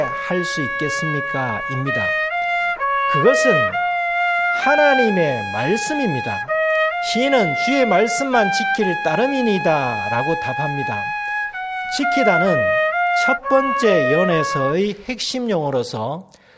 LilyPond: \new Staff \with { instrumentName = "trumpet" } { \time 4/4 \tempo 4 = 130 cis''1 | dis''4 f''4 cis''4 dis''4 | f''2 g''4 gis''4~ | gis''2 dis''4 f''4~ |
f''2 g''4 gis''4~ | gis''1~ | gis''4 fis''4 f''4 dis''4 | f''4 cis''4 dis''4 cis''4 | }